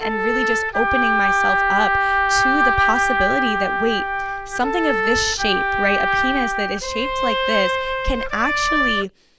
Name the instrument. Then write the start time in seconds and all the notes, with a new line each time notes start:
oboe
0.00 A4
0.73 G4
4.62 A4
5.38 G4
6.81 C5
8.30 D5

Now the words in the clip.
and really just opening myself up to the possibility that, wait, something of this shape, right? A penis that is shaped like this can actually